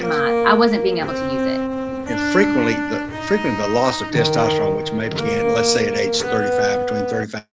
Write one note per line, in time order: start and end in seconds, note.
0.00 1.03 A#3
1.04 2.06 C4
2.06 3.09 D4
3.10 4.14 D#4
4.14 5.17 D#3
5.18 6.21 A#3
6.22 7.24 B3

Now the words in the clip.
yes. my i wasn't being able to use it. And frequently the frequently the loss of testosterone which may begin let's say at age 35 between 35